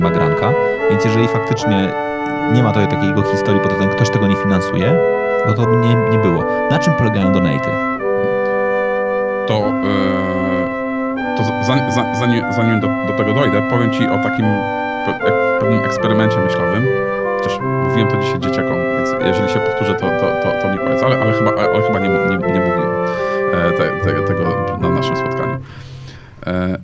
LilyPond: <<
  \new Staff \with { instrumentName = "trumpet" } { \time 4/4 \tempo 4 = 75 e''2 fis''2 | d''2 e''4 c''4 | d''4 e''4 d''2 | e''2 g''4. f''8 |
e''4. f''8 g''4 f''8 e''8 | d''2 c''4 e''4 | fis''4 g''4 e''4 f''4 | e''8 d''2~ d''8 c''4 | }
  \new Staff \with { instrumentName = "horn" } { \time 4/4 b'4 a'2. | b'2. a'4~ | a'8 g'2.~ g'8~ | g'1~ |
g'2. c''4~ | c''4 b'4 g'4 c''4~ | c''4 d''4 c''4. b'8 | c''2 b'4 g'4 | }
  \new Staff \with { instrumentName = "trombone" } { \time 4/4 e'8 b8 cis'4 d'2~ | d'2 b4 e'4 | d'4 c'4 b2 | c'2 d'2 |
c'2 d'4 c'4 | a'4 g'8 f'8 e'4 g'4 | a'4 g'2 f'8 g'8 | a'4 g'4. f'8 e'4 | }
  \new Staff \with { instrumentName = "tuba" } { \time 4/4 gis4 a4 d'4 d4 | g2 gis4 a4 | b4 c'4 g2 | c'2 b2 |
c'2 b4 a8 g8 | f4 g4 c4 c'4 | b8 a8 b4 c'8 e'8 a8 g8 | f4 g4 g,4 c4 | }
>>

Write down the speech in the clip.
ma granka, więc jeżeli faktycznie nie ma tutaj takiego historii pod tym, ktoś tego nie finansuje, no to by nie, nie było. Na czym polegają donaty? to, e, to zanim, zanim, zanim do, do tego dojdę, powiem ci o takim pewnym eksperymencie myślowym. Chociaż mówiłem to dzisiaj dzieciakom, więc jeżeli się powtórzę, to, to, to, to mi powiedz. Ale, ale chyba, ale chyba nie, nie, nie mówiłem e, te, te, tego na naszym spotkaniu. E,